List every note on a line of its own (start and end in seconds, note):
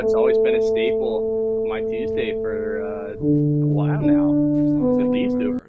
0.00 3.20 A3
3.20 4.00 D3
4.01 4.80 D4
4.80 5.59 B3